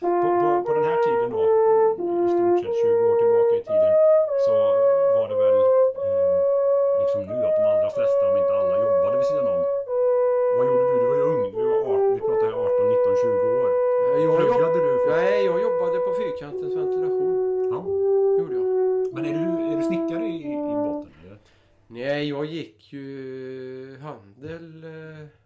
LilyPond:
\new Staff \with { instrumentName = "horn" } { \time 4/4 \tempo 4 = 91 f'4 ais'4 a'4 f'4 | ais'4. dis''4 cis''4. | c''4 cis''2 dis''4 | cis''2. b'4~ |
b'4. a'8 g'8 a'8 b'4~ | b'1~ | b'4 fis'2 g'4 | fis'4 e'2 d'4 | }